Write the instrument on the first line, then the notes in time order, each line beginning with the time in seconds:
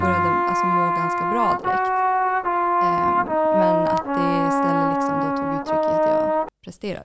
trombone
0.00 F4
1.64 F#4
2.44 F4
3.26 D#4
4.04 C#4
5.66 D#4